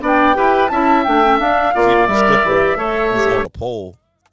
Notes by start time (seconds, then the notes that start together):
0.00 B3 D4 D5
0.06 G5
0.34 E4 G4 B4
0.68 C#4 E4 E5 A5
1.03 A3 D4 G5
1.23 C#4
1.38 D4 F5
1.73 A#3 F4 D5
2.06 G3 A#4 E5
2.44 E3 G4
2.76 A3 A4 C#5
3.14 G4